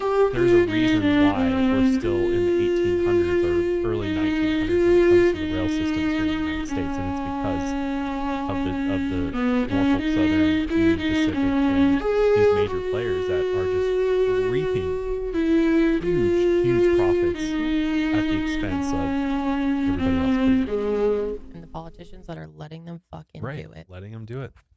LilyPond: \new Staff \with { instrumentName = "viola" } { \time 4/4 \tempo 4 = 90 g'8 f'8 dis'8 d'8 c'4 f'4~ | f'2 dis'4 f'4 | dis'2 cis'2~ | cis'2 b8 cis'8 dis'4 |
e'8 dis'8 cis'4 gis'4 fis'4~ | fis'2. e'4 | f'2 dis'2 | cis'2 c'4 gis4 | }